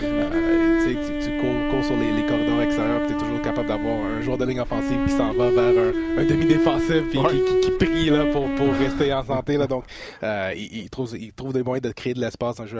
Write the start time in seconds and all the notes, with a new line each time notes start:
0.00 D4
0.31 E4
0.93 D4
4.70 C#4
5.31 F#4
5.92 E4
7.16 F#4
7.80 E4
8.07 D4
8.43 C#4